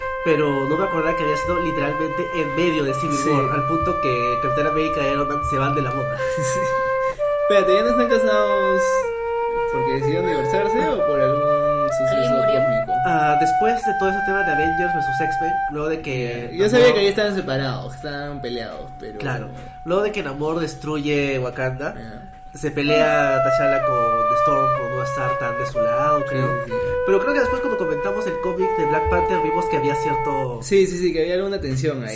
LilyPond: \new Staff \with { instrumentName = "flute" } { \time 4/4 \tempo 4 = 63 c''2. d''4~ | d''2~ d''8 c''4 d''8~ | d''8 c''4 ais'4 a'4 d''8~ | d''8 e''4 fis''4 g''4.~ |
g''8 fis''2.~ fis''8~ | fis''1 | e''4 d''4 cis''4 d''8 cis''8 | b'2 a'2 | }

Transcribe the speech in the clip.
pero no me acordaba que había sido literalmente en medio de Civil Sí. War, al punto que Capitán América y Iron Man se van de la boda. Sí. Espérate, ¿ya no están casados porque decidieron divorciarse o por algún suceso cósmico? Ah, después de todo ese tema de Avengers vs X-Men, luego de que... Yo sabía que ahí estaban separados, que estaban peleados, pero... Claro, luego de que Namor destruye Wakanda. Se pelea T'Challa con Storm por no estar tan de su lado, creo. Sí, sí, sí. Pero creo que después cuando comentamos el cómic de Black Panther vimos que había cierto... Sí, sí, sí, que había alguna tensión ahí.